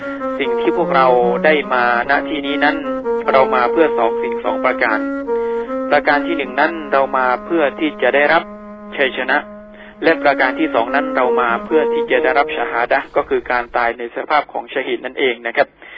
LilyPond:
\new Staff \with { instrumentName = "bassoon" } { \time 4/4 \tempo 4 = 149 cis'8 c'8 ais4 f4 fis4 | gis4 cis4 cis'4 c'8 ais8 | a4 ais2 c'4 | cis'4 ais4 c'4 cis'4 |
gis1~ | gis1~ | gis4 cis'2 c'4 | ais8 gis8 ais4 dis2 | }